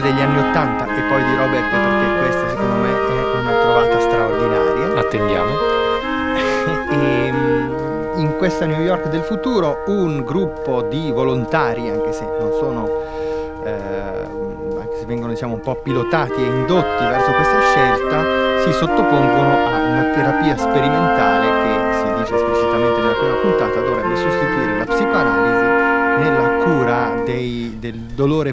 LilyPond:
<<
  \new Staff \with { instrumentName = "flute" } { \time 4/4 \tempo 4 = 70 gis'4 c''4 d''4 dis''4 | f''4 dis''2 gis''4~ | gis''4 g''2.~ | g''1~ |
g''2.~ g''8 f''8 | g''4 dis''4 f''4 g''4 | f''4 dis''4 d''4 c''4~ | c''4 ais'2. | }
  \new Staff \with { instrumentName = "oboe" } { \time 4/4 dis'4 gis'2 ais'4~ | ais'2 c''2 | ais'1~ | ais'1~ |
ais'2.~ ais'8 c''8 | d''4 c''4 ais'2 | c''2 ais'2 | a'4 f'2. | }
  \new Staff \with { instrumentName = "clarinet" } { \time 4/4 c'4 dis'4 f'4 g'4 | gis'8 f'8 g'4 gis'4 dis'8 gis'8 | f'8 d'8 dis'2.~ | dis'1~ |
dis'2~ dis'8 f'8 g'8 gis'8 | g'2 f'4 dis'8 d'8 | c'2 f'4 fis'4 | f'8 dis'8 cis'2. | }
  \new Staff \with { instrumentName = "bassoon" } { \time 4/4 gis,4 gis4 g8 f8 g8 gis8 | ais4 dis4 gis8 ais8 c'4 | d'8 ais8 dis'2. | dis1~ |
dis2. dis'4 | b4 c'4 d'4 dis'4 | a2 ais4 dis4 | f4 ais2. | }
>>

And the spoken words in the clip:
degli anni Ottanta e poi dirò Beppe perché questa secondo me è una trovata straordinaria. Attendiamo. e mm, in questa New York del futuro un gruppo di volontari, anche se non sono eh, anche se vengono diciamo un po' pilotati e indotti verso questa scelta, si sottopongono a una terapia sperimentale che si dice esplicitamente nella prima puntata dovrebbe sostituire la psicoanalisi nella cura dei, del dolore